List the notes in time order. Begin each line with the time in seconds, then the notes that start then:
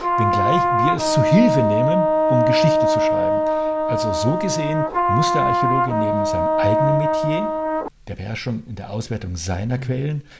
0.00 F4
0.97 D#4
4.94 F4
5.88 D#4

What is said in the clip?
wenngleich wir es zu Hilfe nehmen, um Geschichte zu schreiben. Also so gesehen muss der Archäologe neben seinem eigenen Metier, der Beherrschung in der Auswertung seiner Quellen,